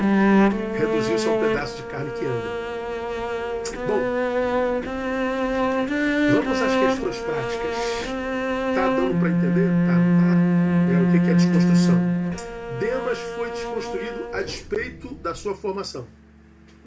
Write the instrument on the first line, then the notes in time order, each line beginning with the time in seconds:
cello
0.00 G3
0.51 A3
1.59 A#3
3.75 B3
4.85 C4
5.88 D4
6.45 C4
6.96 A#3
8.04 C4
9.11 F3
12.33 A#3